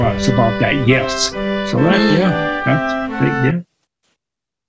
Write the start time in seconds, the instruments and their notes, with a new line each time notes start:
0.00 double bass G3, viola G4, oboe B4, clarinet D5
0.87 double bass C4, oboe C5, clarinet E5
1.31 double bass G3, oboe B4, clarinet D5
1.76 double bass A3, viola E4, oboe A4, clarinet C5
2.18 double bass B3, viola D4, oboe G4, clarinet D5
2.64 double bass C4, viola C4, clarinet E5
3.07 double bass A3, oboe A4, clarinet F#5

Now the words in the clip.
us about that yes. So that, mm. yeah, that's, yeah.